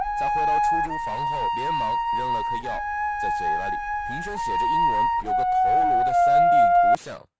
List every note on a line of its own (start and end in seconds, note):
0.00 0.87 G#5
0.88 2.62 A#5
2.62 4.34 G#5
4.34 5.21 A#5
5.24 6.09 F#5
6.09 6.95 F5